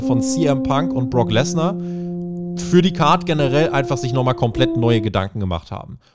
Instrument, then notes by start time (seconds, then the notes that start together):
tuba
0.00 C4
1.11 F3
3.38 F4
4.54 E4